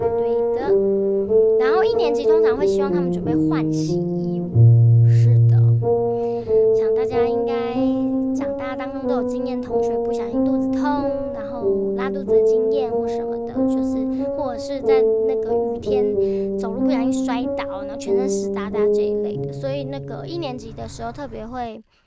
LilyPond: \new Staff \with { instrumentName = "tuba" } { \time 4/4 \tempo 4 = 93 ais4 g4 a4 ais8 a8 | g8 f8 dis4 f4 ais,4~ | ais,4 ais4 a4 ais4 | c'4 cis'4 b4 ais4 |
c'4 cis'4 g4 a4 | ais4 c'4 cis'4 a4 | ais8 gis8 g4 c'4 cis'4 | g4 gis4 cis2 | }